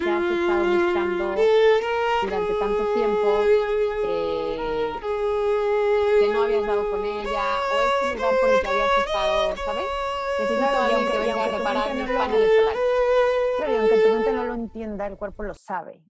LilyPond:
\new Staff \with { instrumentName = "violin" } { \time 4/4 \tempo 4 = 132 f'2. a'4 | ais'4 gis'2.~ | gis'2 ais'4 gis'4~ | gis'1 |
cis''2 c''4 cis''4 | dis''4 cis''2.~ | cis''2~ cis''8 b'8 a'4 | b'2 a'2 | }